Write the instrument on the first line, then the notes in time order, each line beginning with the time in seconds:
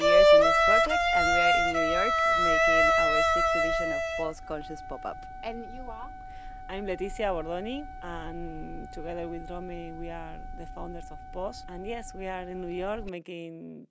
violin
0.00 D5
0.42 E5
0.89 F5
1.74 E5
4.33 F#5